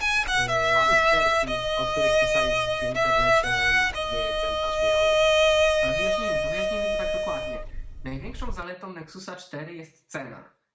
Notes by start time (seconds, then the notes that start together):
0.00 G#5
0.27 F#5
0.48 E5
1.47 D#5
2.95 E5
3.43 F#5
3.94 D#5